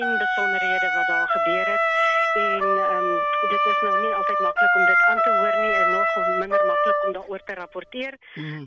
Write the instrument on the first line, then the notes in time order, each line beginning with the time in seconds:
trumpet
0.00 F#5
1.28 E5
2.59 D5
4.56 F5
5.16 E5
6.50 D5